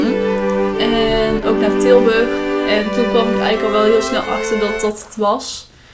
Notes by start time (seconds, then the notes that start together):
0.00 G3 D4 A4 B4
0.40 G4
0.73 D3 A4
1.09 F#4
1.41 G3 B3 D4 G4
2.11 B3 D4 G4 D5
2.83 G3 G4 B4
3.50 C4 C5 E5
4.20 A3 A4 F#5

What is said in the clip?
Mhm. En ook naar Tilburg. En toen kwam ik eigenlijk al wel heel snel achter dat dat het was.